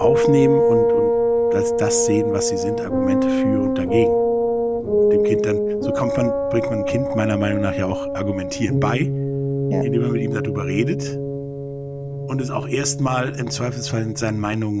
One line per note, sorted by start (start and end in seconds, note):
0.00 2.88 A#3
2.89 3.86 C4
3.87 4.84 A#3
4.86 5.81 G#3
5.81 8.68 C#4
8.68 14.49 C#3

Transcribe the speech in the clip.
aufnehmen und, und als das sehen, was sie sind, Argumente für und dagegen. Und dem Kind dann, so kommt man, bringt man ein Kind meiner Meinung nach ja auch argumentieren bei, ja. indem man mit ihm darüber redet und es auch erstmal im Zweifelsfall mit seinen Meinungen